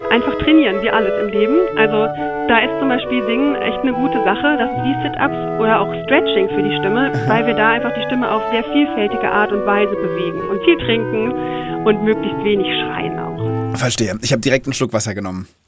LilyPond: <<
  \new Staff \with { instrumentName = "flute" } { \time 4/4 \tempo 4 = 139 e''1 | fis''2 e''4 d''4~ | d''4 g''4 fis''2 | e''2. fis''4~ |
fis''2 gis''4 a''4 | fis''2 d''4 cis''4~ | cis''4 b'2 gis'4 | a'4 b'8 a'8 gis'4 a'4 | }
  \new Staff \with { instrumentName = "horn" } { \time 4/4 b'4 cis''4 d''4 cis''4 | d''4 a'2 b'4~ | b'2.~ b'8 a'8 | gis'2 a'2~ |
a'4 d''2 e''4 | d''4 cis''4 b'2 | ais'4 fis'2 e'4~ | e'4 fis'4 e'2 | }
  \new Staff \with { instrumentName = "clarinet" } { \time 4/4 gis'4. a'8 b'4 a'4~ | a'4 d'4 e'4 fis'4 | b4 e'4. cis'8 dis'4 | b2 cis'4 d'4~ |
d'4 a'4 b'4 a'4~ | a'8 e'8 fis'2 g'4 | fis'8 e'8 dis'4 b2 | cis'4 b2 c'4 | }
  \new Staff \with { instrumentName = "tuba" } { \time 4/4 e'8 dis'8 cis'4 gis4 a4 | d4 d'4 cis'4 b8 a8 | g8 fis8 e8 a8 b4 b,4 | e2 a4 d4~ |
d4 d'4 cis'8 b8 cis'4 | d'4 ais4 b4 e4 | fis4 b,4 dis4 e4 | dis8 cis8 dis4 e4 a,4 | }
>>